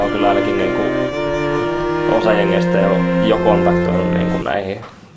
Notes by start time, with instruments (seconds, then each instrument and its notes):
0.00 cello A#2, viola D4, violin F4 D5
0.56 cello C3, viola D#4
1.11 cello D3, viola F4, violin A#4
1.66 cello D#3
2.21 cello F3, violin C5
2.77 viola C4
3.32 cello F2, viola F4, violin A4
3.90 viola D#4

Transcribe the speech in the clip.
on kyllä ainakin niinku osa jengeistä jo, jo kontaktoinut niinku näihin